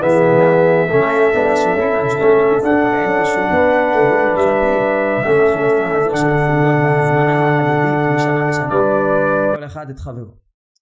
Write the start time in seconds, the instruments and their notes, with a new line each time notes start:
0.00 tuba E3, trombone B3, horn G#4, trumpet E5
0.89 tuba A3, trombone C#4, horn A4
1.33 tuba B3, trombone D4
1.73 tuba C#4, trombone E4
2.19 tuba A3, trombone C#4
2.62 tuba D4, trombone D4, trumpet F#5
3.05 tuba C#4
3.51 tuba B3, horn B4
3.93 tuba A3
4.35 tuba G3, trumpet E5
5.24 tuba A3, trombone C#4, horn A4
6.09 tuba D3, trombone D4, trumpet F#5
8.69 tuba G3, horn B4, trumpet D5